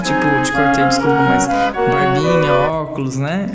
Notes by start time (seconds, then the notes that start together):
0.00 C4 D#4 G#4 G#5
0.53 C#4 F5
0.77 C4
0.99 A#3 A#4 F#5
1.25 F#3
1.47 G#3 B4 F5
1.72 A#3 F#4 C#5 F#5
1.98 F#3
2.21 B3 B4 D5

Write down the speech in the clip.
Tipo, te cortei, desculpa, mas barbinha, óculos, né?